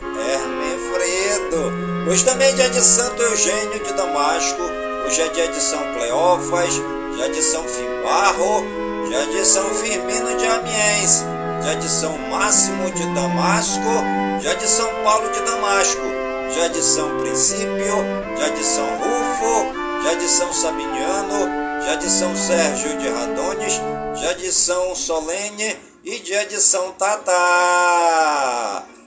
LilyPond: <<
  \new Staff \with { instrumentName = "flute" } { \time 4/4 \tempo 4 = 79 cis''2. dis''4~ | dis''4 f''4 dis''4 e''4 | cis''2 dis''4 b'4 | cis''4 dis''4 e''2~ |
e''4 a''4 g''4 f''4~ | f''4 e''4 c''4 d''4 | e''8 f''8 g''4 a''4. g''8 | fis''4 e''2 fis''4 | }
  \new Staff \with { instrumentName = "viola" } { \time 4/4 gis'4 ais'8 c''8 cis''2 | c''4 cis''4 dis''4 cis''4 | gis'4. ais'8 b'2 | a'8 gis'8 fis'4 gis'2 |
c''2 b'4 c''4 | d''4 c''4 g'4 b'4 | c''4 d''8 c''8 d''8 c''8 a'4~ | a'4 b'4 a'2 | }
  \new Staff \with { instrumentName = "clarinet" } { \time 4/4 f'4. fis'8 gis'4 ais'4 | gis'1 | e'2 fis'4. e'8~ | e'4 b2. |
c'4 f'8 e'8 d'4 a'4 | g'2 e'4 g'4 | e'4 d'8 e'8 f'4 e'4 | d'4. cis'16 b16 cis'4 a4 | }
  \new Staff \with { instrumentName = "cello" } { \time 4/4 cis'8 c'8 ais4 f4 fis4 | gis4 cis'4 c'4 cis'4 | cis4 cis'4 b4 gis4 | a4 b4 e2 |
a8 g8 f4 g4 a4 | b4 c'4 c4 g4 | a4 b8 c'8 d'4 cis'4 | d'4 g4 a4 d4 | }
>>